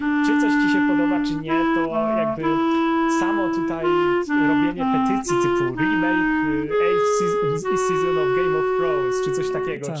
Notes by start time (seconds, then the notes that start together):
0.00 D4
1.45 E4
1.89 A3
2.40 E4
3.80 F4
4.25 D4
4.76 C4
5.25 F4
5.73 D#4
6.66 G#4
7.61 F#4